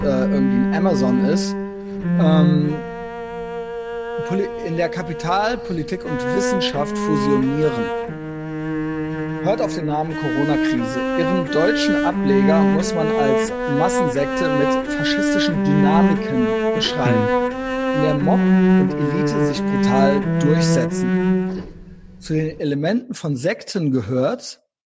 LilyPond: \new Staff \with { instrumentName = "cello" } { \time 4/4 \tempo 4 = 89 g2. f4 | ais1~ | ais4 b4 gis4 ais4 | dis2. dis'4 |
c'4 d'4 g4 a4 | b4 c'4 d'4 g4 | a4 b4 c'4 fis4 | d4 g4 e4 fis4 | }